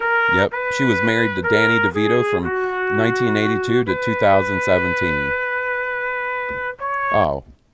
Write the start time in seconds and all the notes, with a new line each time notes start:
0.00 A#4
0.51 B4
1.43 A#4
1.94 G#4
2.43 F#4
3.86 B4
6.79 C#5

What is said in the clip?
Yep. She was married to Danny DeVito from 1982 to 2017. Oh,